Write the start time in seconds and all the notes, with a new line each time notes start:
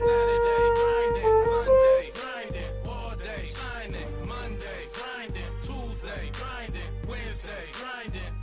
0.00 A#4
1.22 A4
1.43 A#4
1.66 C5
2.04 A#4